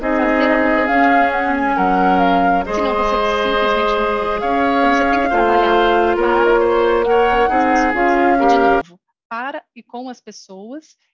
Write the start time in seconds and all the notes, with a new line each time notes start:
0.00 C4 D#4 G#4 D#5
0.86 C#4 F5
1.31 F#5
1.55 G#5
1.76 F#3 A#4 F#5
2.19 F5
2.65 G#3 G#4 C5 D#5
4.39 C#4 C#5 F5
5.29 A3 F4 C5
6.16 A#3 A#4 C#5
6.60 C5
7.03 A#4 C#5 F#5
7.48 C4 D#4 G#4
7.92 C#4 F4 F5
8.38 G4 A#4